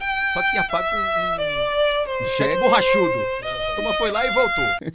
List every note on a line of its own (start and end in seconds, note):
0.00 0.69 G5
0.69 1.38 E5
1.38 2.06 D5
2.06 3.42 C5
3.42 4.11 D#5
4.14 4.79 F5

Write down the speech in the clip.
só que tinha pago um cheque, cheque borrachudo. Uhum. A turma foi lá e voltou.